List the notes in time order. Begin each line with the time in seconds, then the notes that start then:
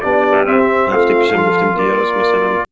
0.00 B3 D4 G4 D5
0.45 C4 E5
0.90 A3 F4 F5
1.32 F3 F4 A4
1.73 A#3 D5
1.79 A#4